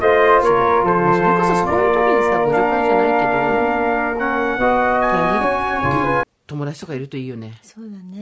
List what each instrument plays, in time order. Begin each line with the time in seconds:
0.00 tuba A3, trombone F4, flute C5, trumpet D#5
0.41 tuba A#3, flute A#4, trumpet C#5
0.82 tuba F3, flute A4, trumpet C5
1.65 tuba A#3, flute A#4, trumpet D5
2.49 trombone D4, trumpet F5
4.18 trombone C#4, trumpet F#5
4.58 tuba B3, trombone F#4, flute D#5
5.01 trumpet G#5
5.40 tuba C#4, flute C#5
5.83 tuba C#3, trombone F4
6.04 flute B4